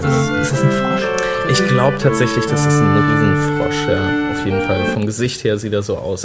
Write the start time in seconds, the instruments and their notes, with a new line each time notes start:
0.00 double bass A3, clarinet C4 A4, oboe F5
0.24 clarinet D4 B4
0.51 double bass G3, clarinet E4 C5, oboe E5
0.77 clarinet C4
0.99 double bass F#3, clarinet A4, oboe D5
1.50 double bass G3, clarinet G4 B4
2.00 double bass A3, clarinet E4 A4, oboe C#5
2.48 double bass D3, clarinet D4, oboe D5
3.50 oboe F#5
4.04 double bass D4
4.47 double bass A#3, clarinet A#4, oboe G5
4.75 double bass A3, clarinet C5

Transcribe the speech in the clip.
das ist, ist das ein Frosch? Ich glaube tatsächlich, das ist ein Riesenfrosch, ja, auf jeden Fall. Vom Gesicht her sieht er so aus.